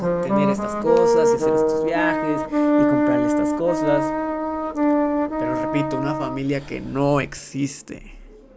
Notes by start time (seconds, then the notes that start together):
0.00 F3
0.27 G3
0.56 G#3
0.84 A#3
1.38 D#3
1.93 D#4
2.50 D4
3.65 D#4
4.74 D4
5.29 D#4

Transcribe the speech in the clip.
tener estas cosas y hacer estos viajes y comprarle estas cosas. Pero repito, una familia que no existe.